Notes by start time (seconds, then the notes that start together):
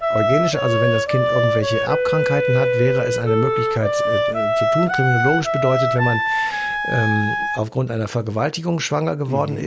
0.00 E5
0.52 C#5
1.07 D5
1.61 C#5
1.87 B4
3.24 A4
3.81 D5
4.33 E5
4.88 F#5
5.43 E5
5.98 A5
6.50 G#5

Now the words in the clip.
Eugenische, also wenn das Kind irgendwelche Erbkrankheiten hat, wäre es eine Möglichkeit äh, zu tun. Kriminologisch bedeutet, wenn man ähm, aufgrund einer Vergewaltigung schwanger geworden mhm.